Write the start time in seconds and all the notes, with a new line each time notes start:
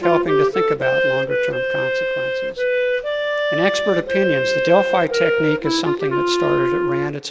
0.01 F4
0.25 G4
0.52 A4
0.79 C5
1.28 B4
1.52 C5
2.56 B4
3.03 D5
4.07 C5
5.09 A#4
5.62 E4
5.83 F4
5.99 G4
6.09 F4